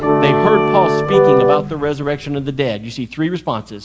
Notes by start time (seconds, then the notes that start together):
0.00 D3 A3 F#4 D5
1.09 G3 B3 G4